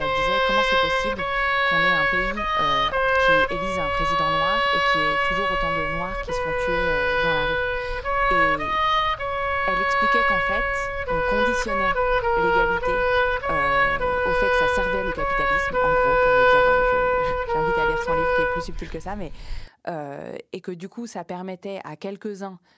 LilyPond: \new Staff \with { instrumentName = "oboe" } { \time 4/4 \tempo 4 = 103 c''2 cis''2 | dis''4 c''4 cis''2~ | cis''2~ cis''8. b'4~ b'16~ | b'4.~ b'16 cis''4 dis''4 cis''16~ |
cis''2. b'4 | cis''8 b'8 ais'4 b'4 cis''4 | b'2 cis''4 b'4~ | b'2 ais'4 b'4 | }